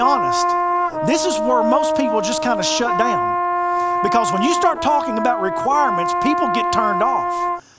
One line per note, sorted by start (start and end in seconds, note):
0.00 0.93 F4
0.93 2.83 D#4
2.86 4.74 F4
4.74 5.70 E4
5.71 7.60 F4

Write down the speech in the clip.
honest, this is where most people just kind of shut down. Because when you start talking about requirements, people get turned off.